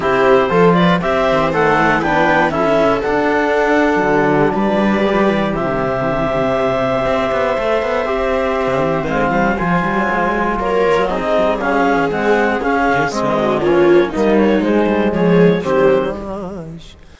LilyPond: <<
  \new Staff \with { instrumentName = "clarinet" } { \time 4/4 \tempo 4 = 119 c''4. d''8 e''4 fis''4 | g''4 e''4 fis''2~ | fis''4 d''2 e''4~ | e''1~ |
e''2 f''4 gis''4~ | gis''4 cis''4 dis''4 f''4 | fis''4 f''4 dis''4 cis''4 | dis''8 cis''8 c''4 cis''4 c''4 | }
  \new Staff \with { instrumentName = "viola" } { \time 4/4 g'4 a'8 b'8 c''2 | b'4 a'2.~ | a'4 b'2 c''4~ | c''1~ |
c''1~ | c''4 ais'4 gis'2~ | gis'2~ gis'8 fis'8 f'4 | dis'2 gis'4 g'4 | }
  \new Staff \with { instrumentName = "trombone" } { \time 4/4 e'4 f'4 g'4 a'4 | d'4 e'4 d'2~ | d'2 g'2~ | g'2. a'4 |
g'2 c'4 f'4~ | f'2 dis'4 cis'4 | gis4 cis'4 c'4 cis'4 | ais4 gis2 c'4 | }
  \new Staff \with { instrumentName = "cello" } { \time 4/4 c'4 f4 c'4 a4 | b4 cis'4 d'2 | d4 g2 c4~ | c2 c'8 b8 a8 b8 |
c'2 gis8 g8 f8 g8 | gis4 ais4 c'4 cis'4 | c'4 cis'4 gis4 ais4 | g4 gis8 g8 f4 dis4 | }
>>